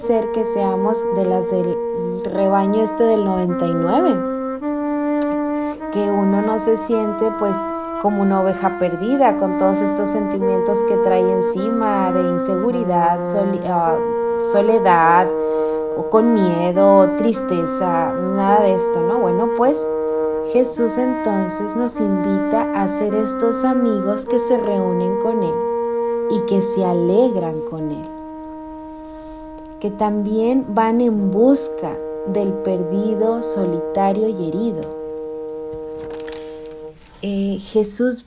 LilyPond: \new Staff \with { instrumentName = "bassoon" } { \time 4/4 \tempo 4 = 52 ais2 dis'4 c'4 | d'4 dis'4 e'4 f'4 | d'4 ais4 c'4 f4 | ais4 dis4 dis'8 d'8 c'4 |
ais4 dis4 dis'4 d'4 | c'4 ais2. | dis'2. dis4~ | dis1 | }